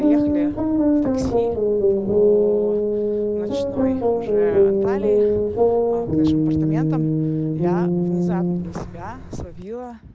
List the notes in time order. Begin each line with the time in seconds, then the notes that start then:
0.00 D4
0.57 D#4
0.78 D4
1.04 C4
1.31 A#3
1.55 G#3
1.79 G3
2.08 G#3
3.49 C#4
3.76 C4
4.01 A#3
4.26 G#3
4.53 G3
5.00 G#3
5.56 A#3
6.08 D#3
7.59 F3